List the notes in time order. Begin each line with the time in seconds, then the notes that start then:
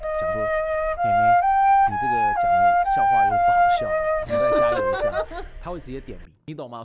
0.00 D#5
0.96 F5
1.41 G5
1.90 G#5
2.36 F5
2.84 G5
3.30 F5
3.77 D#5
4.29 D5
4.74 C5
4.99 D5
5.12 D#5